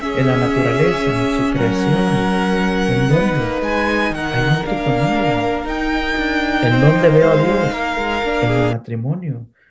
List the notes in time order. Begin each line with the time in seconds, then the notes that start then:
0.00 C#4 G#4 E5
1.55 F#3 A#4 F#5
3.09 B3 D#4 B4
3.35 A#3
3.61 G#3 G#5
4.10 D#3 A#4 F#5
4.65 A#3 D4 F5
5.64 D#4 G5
6.17 D4
6.69 C4 C5
6.96 A#3
7.20 G#3 F5
7.71 A#3 A#4
7.97 G#3
8.23 A#3 D4
8.47 G#4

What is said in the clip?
En la naturaleza, en su creación. ¿En dónde? Ahí en tu familia. ¿En dónde veo a Dios? En mi matrimonio.